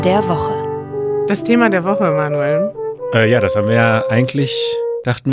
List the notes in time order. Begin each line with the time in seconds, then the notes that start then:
0.00 A4
0.90 G#4
1.36 E4
1.83 C#5
2.27 D5
2.74 A4
2.98 B4
3.19 C5
4.36 A#4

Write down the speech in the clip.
der Woche. Das Thema der Woche, Manuel. Äh, ja, das haben wir ja eigentlich, dachten